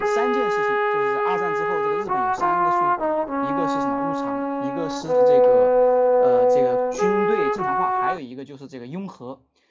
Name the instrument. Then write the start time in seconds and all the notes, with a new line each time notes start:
trombone
0.00 G#4
2.08 F#4
2.40 F4
2.99 D#4
3.27 C#4
5.05 B3
6.97 G#4
7.57 F#4